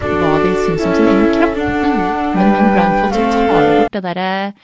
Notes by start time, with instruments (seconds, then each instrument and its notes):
0.00 double bass D4, viola F#4, violin A4, flute D5
0.77 double bass C#4, viola E4, flute E5
1.54 viola D4, double bass D4, flute F#5
2.33 double bass G3, violin B4, flute G5
3.10 double bass A3, viola C4, violin A4, flute F5
3.49 double bass B3, viola D4